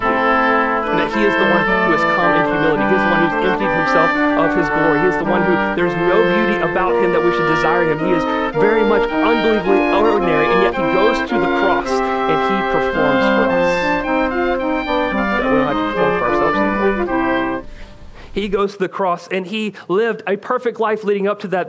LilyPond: <<
  \new Staff \with { instrumentName = "oboe" } { \time 4/4 \tempo 4 = 109 a'4. b'8 c''4 d''4~ | d''8 c''8 b'4 c''8 d''4. | g'16 a'4~ a'16 ais'4 c''4.~ | c''8 d''2 dis''4 f''8~ |
f''8 g''4 gis''8. ais''16 gis''4 g''8~ | g''8 f''4 e''2 f''8~ | f''8 a''4 g''8 f''8 g''4 f''8 | dis''4 d''2 c''4 | }
  \new Staff \with { instrumentName = "oboe" } { \time 4/4 e'2 a'2 | g'8 fis'8 g'4~ g'16 fis'16 g'4 fis'16 g'16 | fis'4. g'4 a'4.~ | a'8 ais'2~ ais'8 a'8 ais'8~ |
ais'2~ ais'8 d''4 c''8~ | c''8 ais'4 c''2~ c''8~ | c''2. d''4~ | d''8 c''4 b'16 a'16 b'4 g'4 | }
  \new Staff \with { instrumentName = "saxophone" } { \time 4/4 c'4. d'8 e'4 a4 | d'1~ | d'2~ d'8 f'4.~ | f'2~ f'8 dis'4 d'8~ |
d'8 dis'4 f'2 e'8~ | e'8 f'4 g'2 c'8~ | c'4 d'8 dis'8 f'8 dis'8 d'8 c'16 b16 | c'8 dis'8 gis'8 f'8 d'8 g'16 f'16 e'4 | }
  \new Staff \with { instrumentName = "bassoon" } { \time 4/4 a2~ a8 g8 fis8 e8 | d4 g4 a8 b8 c'8 d'8~ | d'8 d4 g4 f4.~ | f8 ais2 c'4 ais8~ |
ais8 dis'4 d'4 c'8 ais8 c'8~ | c'8 cis'4 c'2 gis8 | g8 f4 c'4. b8 g8 | c'8 gis8 f8 d8 g4 c4 | }
>>